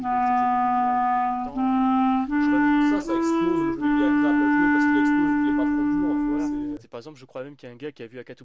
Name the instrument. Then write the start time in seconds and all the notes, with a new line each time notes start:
clarinet
0.00 B3
1.53 C4
2.27 D4
3.04 E4
3.77 D4